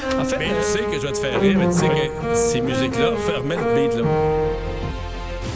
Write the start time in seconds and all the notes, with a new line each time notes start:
0.00 C4
0.46 G#3
1.37 G3
1.56 F3
1.79 D#3
2.21 A#3
2.69 C4
2.92 A#3
3.13 G#3
3.60 A#3
4.03 D#3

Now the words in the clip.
En fait, mais tu euh, sais que je vais te faire rire, mais tu sais que ces musiques-là, remets le beat, là.